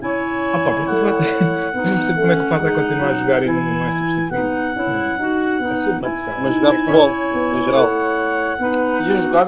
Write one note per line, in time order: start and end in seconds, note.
0.00 0.87 C#4
0.00 1.71 E4
0.00 1.72 C#5
0.00 0.86 G#5
0.86 1.73 A3
0.86 3.43 F#5
1.72 2.15 B3
1.72 2.17 D#4
1.72 6.85 B4
2.15 2.58 A3
2.15 2.60 C#4
2.59 2.99 G#3
2.59 3.44 D#4
2.99 3.42 F#3
3.44 4.30 E3
3.44 4.30 E4
3.44 4.29 G#5
4.29 4.74 B3
4.29 4.75 D#4
4.29 6.01 F#5
4.75 5.17 C#4
4.75 5.18 E4
5.17 5.59 D#4
5.17 5.61 F#4
5.59 6.02 B3
5.59 6.00 D#4
6.00 8.57 E4
6.00 6.44 E4
6.00 7.75 G#5
6.44 6.87 D#4
6.85 7.32 C#4
6.85 8.56 C#5
7.33 7.73 B3
7.73 8.58 A3
7.73 9.42 F#5
8.58 9.42 B3
8.58 9.42 D#4
8.58 9.02 B4
9.03 9.42 F#4